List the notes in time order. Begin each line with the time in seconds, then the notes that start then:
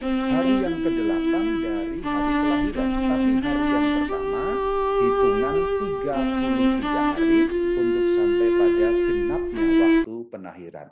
0.01 C4
0.65 E4
2.03 D4
2.75 C4
3.42 D4
4.08 G4
6.13 C4
6.82 D4
7.16 E4
7.49 F4
9.56 E4